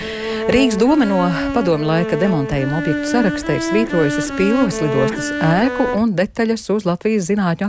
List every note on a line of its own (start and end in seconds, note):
0.00 0.86 A3
0.86 1.70 C#4
1.70 2.56 A3
2.58 3.42 D4
3.42 3.85 E4
3.89 4.27 D4
4.27 4.69 C#4
4.69 5.12 A3
5.14 5.57 D4
5.59 5.98 B3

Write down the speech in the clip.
Rīgas doma no padomu laika demontējuma objektu saraksta ir svītrojusi Spilves lidostas ēku un detaļas uz Latvijas Zinātņu